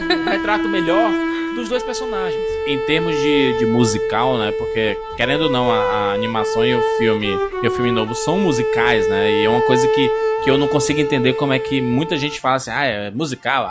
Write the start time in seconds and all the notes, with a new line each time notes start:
0.00 E4
1.73 A4
5.21 B4
6.34 A4
7.22 G4
7.52 F#4
8.06 A4